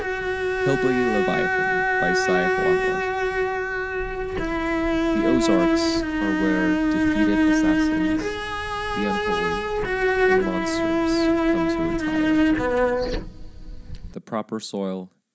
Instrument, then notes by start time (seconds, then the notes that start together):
cello
0.00 F#4
4.38 E4
6.01 D#4
8.20 G#4
9.85 F#4
10.40 E4
11.99 D#4
12.58 B3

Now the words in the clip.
Hillbilly Leviathan by Sy. The Ozarks are where defeated assassins, the unholy, and monsters come to retire. The proper soil